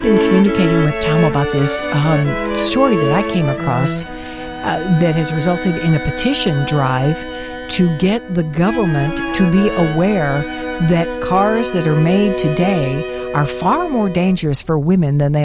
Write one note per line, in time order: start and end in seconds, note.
0.00 0.44 A3
0.00 0.45 C#4
0.00 0.43 E4
0.00 0.45 A4
0.43 0.88 C#4
0.43 0.88 E4
0.43 0.87 A4
0.43 1.35 E5
0.87 1.33 A3
0.87 1.78 A4
0.87 1.32 C#5
1.34 1.56 D4
1.34 2.01 D5
1.34 2.24 F#5
1.56 1.78 C#4
1.80 2.02 B3
1.80 2.24 D4
2.03 2.26 A3
2.03 2.25 C#5
2.24 2.70 G#3
2.24 4.03 E4
2.24 2.70 B4
2.24 2.47 E5
2.48 2.68 D5
2.68 3.58 A3
2.68 3.59 A4
2.68 3.35 C#5
3.37 3.57 D5
3.57 4.03 E3
3.57 9.06 B4
3.57 3.99 E5
3.99 8.62 B3
3.99 8.63 D#4
3.99 8.58 F#5
8.62 8.84 E4
8.62 9.96 E4
8.62 9.51 G#5
8.84 9.06 D#4
9.06 9.29 C#4
9.06 9.95 C#5
9.30 9.52 B3
9.51 9.97 A3
9.51 11.30 F#5
9.96 14.33 B3
9.96 11.28 D#4
9.96 14.34 B4
11.28 14.30 F#4
11.34 14.36 D#5